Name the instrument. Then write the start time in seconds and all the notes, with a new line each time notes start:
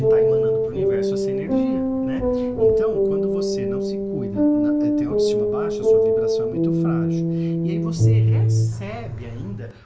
tuba
0.00 A3
0.74 G3
1.48 C4
2.20 B3
2.57 A3
2.93 G3
4.35 D4
5.08 G#3
5.81 A3
6.52 E3
7.98 A2